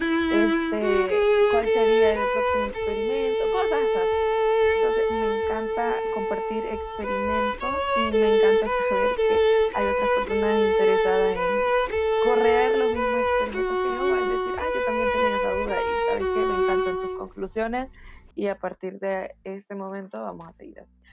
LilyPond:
\new Staff \with { instrumentName = "violin" } { \time 4/4 \tempo 4 = 111 e'4. fis'8 gis'4 a'4 | b'4 a'2.~ | a'1~ | a'4 b'4 cis''4 a'4 |
b'4 a'4 b'4 a'4~ | a'4 b'4 a'2 | b'4 fis'2 b'4~ | b'4 ais'4 fis'2 | }